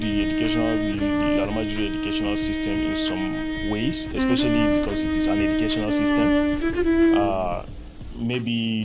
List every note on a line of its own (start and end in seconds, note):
0.00 0.98 D#4
0.99 1.47 D4
1.49 4.15 D#4
4.15 4.38 C4
4.38 4.87 D4
4.90 5.87 D#4
5.87 6.60 D4
6.61 6.73 E4
6.74 6.83 F4
6.83 7.32 E4